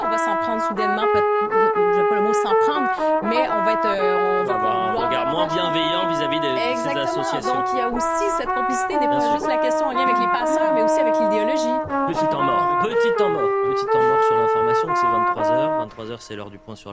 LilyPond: \new Staff \with { instrumentName = "trombone" } { \time 4/4 \tempo 4 = 121 e'4. fis'8 gis'4 a'8 gis'8~ | gis'4 a'8 fis'8 dis'8 e'16 dis'16 e'4 | gis'4 fis'4 e'8. dis'16 e'4~ | e'2. fis'4 |
e'4 fis'4 d'4 dis'4 | f'4 dis'2. | cis'8 dis'8 f'4 ais'8 gis'8 g'4 | a'2 f'4 dis'4 | }